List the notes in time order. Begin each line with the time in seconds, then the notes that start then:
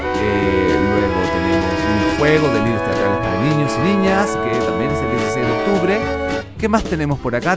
0.00 D#4 F#4 B4 F#5
1.08 E4 G#5
1.66 D#4
2.15 C#4 C#5
2.69 B3
3.22 A3
4.27 F#5
5.35 D#4
5.92 C#4